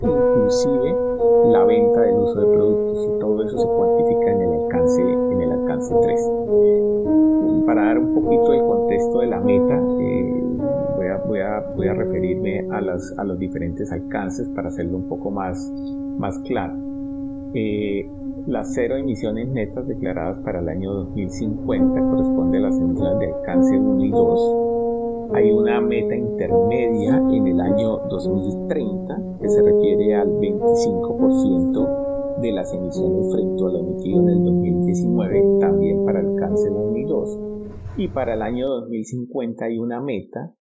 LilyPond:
\new Staff \with { instrumentName = "tuba" } { \time 4/4 \tempo 4 = 51 b4 ais4 gis4 ais4 | b4 ais8 gis8 dis'4 ais4 | b4 cis'4 fis4 cis'4~ | cis'1~ |
cis'2~ cis'8 c'4 cis'8 | c'8 ais4 gis4 ais8 c'8 cis'8 | fis4 gis4 ais8 c'8 cis'4 | fis4 f4 g4 gis4 | }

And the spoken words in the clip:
inclusive la venta del uso de productos y todo eso se cuantifica en el alcance, en el alcance 3. Para dar un poquito el contexto de la meta, eh, voy, a, voy, a, voy, a, referirme a, las, a los diferentes alcances para hacerlo un poco más, más claro. Eh, las cero emisiones netas declaradas para el año 2050 corresponde a las emisiones de alcance 1 y 2. Hay una meta intermedia en el año 2030 que se refiere al 25% de las emisiones frente a lo emitido en el 2019, también para alcance 1 y 2. Y para el año 2050 hay una meta